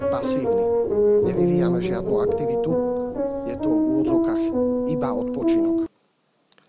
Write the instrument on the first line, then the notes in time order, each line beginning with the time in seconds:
tuba
0.00 C#4
0.23 C4
0.43 A#3
0.89 G#3
1.23 F#3
1.36 F3
1.82 F#3
2.04 G#3
2.28 A#3
2.68 B3
3.15 C#4
3.59 D#4
4.07 E4
4.52 B3
5.41 E4